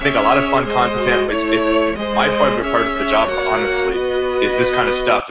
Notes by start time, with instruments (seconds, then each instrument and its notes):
0.00 cello C#4, viola G#4, violin C#5 E5
0.63 cello G#3, violin C5 D#5
0.96 viola F#4
1.29 cello A3, viola E4, violin C#5
1.95 cello G#3, viola G#4, violin C5 D#5
2.59 cello C#4, violin C#5 E5
3.27 cello A#3, viola F#4, violin F#5
3.92 cello B3, violin B4 D#5